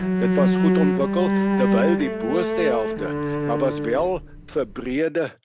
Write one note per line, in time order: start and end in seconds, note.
0.00 1.00 F#3
1.00 2.00 G3
2.00 2.96 A3
2.96 3.96 D3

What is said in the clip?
Dit was goed ontwikkel terwyl die boonste helfte, daar was wel verbrede